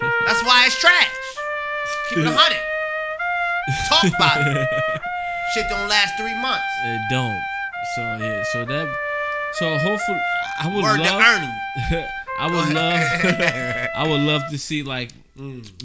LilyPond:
\new Staff \with { instrumentName = "trumpet" } { \time 4/4 \tempo 4 = 132 ais'4 c''2 d''4~ | d''4 dis''2 f''4 | g''4 f''4 dis''4 f''4~ | f''4 g''2.~ |
g''4 f''4 dis''4 d''4~ | d''4 dis''4 f''4 g''4~ | g''2. c''4 | f''4 e''2. | }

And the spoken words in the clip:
That's why it's trash. Keep it hundred. Talk about it. Shit don't last three months. It don't. So yeah. So that. So hopefully, I would Word love. I would love. I would love to see like Mm.